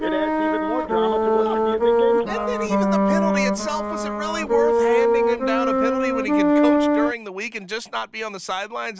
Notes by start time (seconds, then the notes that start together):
0.00 D#4
0.88 A3
1.78 A#3
2.24 G#3
2.68 G3
3.57 G#3
4.48 A#3
5.38 C4
6.26 D4